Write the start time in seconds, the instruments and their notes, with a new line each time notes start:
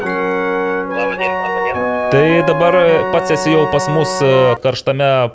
0.00 tuba F#3, trombone C#4, horn A#4, trumpet F#5
0.86 horn B4, trumpet G#5
1.14 trombone F#4, horn C#5, trumpet A#5
1.44 horn A#4
1.73 tuba B3, horn D#5, trumpet G#5
2.28 tuba C#4, trombone F4, horn C#5
2.85 tuba F#3, trombone F#4, trumpet A#5
4.30 trombone F4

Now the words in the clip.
dieną, labą dieną. Tai dabar pats esi jau pas mus karštame